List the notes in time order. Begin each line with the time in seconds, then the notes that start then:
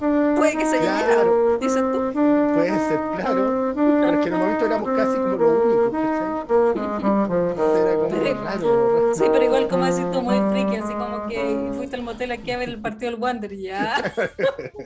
0.00 D4
0.52 D#4
1.05 A#3
1.59 C4
2.14 D4
2.67 D#4
3.24 C4
3.75 D4
4.29 D#4
4.84 C4
5.37 A#3
5.91 D#4
6.48 A#3
6.74 G#3
7.01 G3
7.28 F3
7.56 D#3
8.10 G#3
8.62 A#3
9.17 D#3
9.69 F3
10.27 G3
10.77 G#3
11.34 C#3